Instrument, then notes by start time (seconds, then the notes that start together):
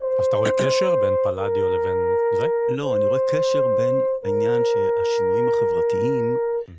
horn
0.00 C5
1.36 A#4
2.82 C5
4.23 A#4